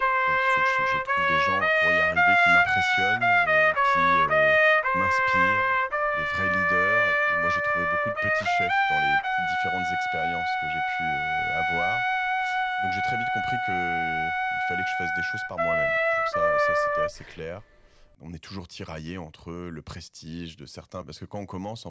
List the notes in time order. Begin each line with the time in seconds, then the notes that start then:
0.00 C5
1.06 C#5
1.60 D#5
2.15 F5
2.65 F#5
3.20 F5
3.46 D#5
3.75 C#5
4.29 D#5
4.83 C5
5.91 D5
8.15 D#5
8.44 F5
8.68 G5
9.23 F#5
15.57 E5
16.32 D5